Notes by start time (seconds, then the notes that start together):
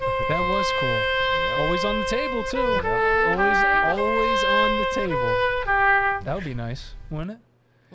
0.00 C5
2.53 B4
2.83 A4
3.37 G4
3.96 C5
5.09 B4
5.66 G4